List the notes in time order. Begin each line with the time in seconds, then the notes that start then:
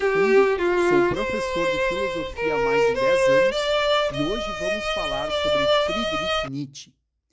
0.00 G4
0.58 F4
1.15 C5
2.36 A#4
2.94 C5
3.51 D5
4.13 D#5
5.29 D5
5.88 D#5